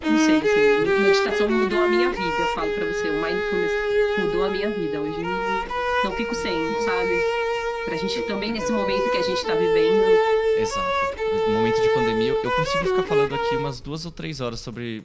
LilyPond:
\new Staff \with { instrumentName = "violin" } { \time 4/4 \tempo 4 = 140 dis'4 gis'4 g'4 gis'8 fis'8 | f'4 ais'4 gis'2~ | gis'1~ | gis'16 ais'4 b'4 ais'4.~ ais'16~ |
ais'1 | b'2 a'2~ | a'4 cis''4 a'2~ | a'4 b'8 cis''8 fis'8 gis'8 ais'4 | }